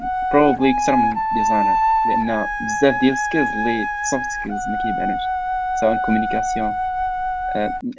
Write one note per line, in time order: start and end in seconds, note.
0.00 0.56 F#5
0.58 1.14 G#5
1.14 2.23 A5
2.23 4.45 G#5
4.48 7.81 F#5